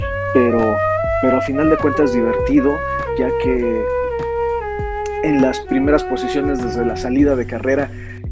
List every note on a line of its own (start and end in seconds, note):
0.00 0.48 C#5
0.48 0.97 D#5
0.97 1.48 E5
1.53 1.77 D#5
1.77 2.00 C#5
2.00 2.52 B4
2.55 3.06 C#5
3.06 3.57 A#4
3.60 4.10 B4
4.10 4.60 A#4
4.60 5.63 G#4
5.64 7.18 F#4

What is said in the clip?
pero, pero a final de cuentas divertido, ya que en las primeras posiciones desde la salida de carrera,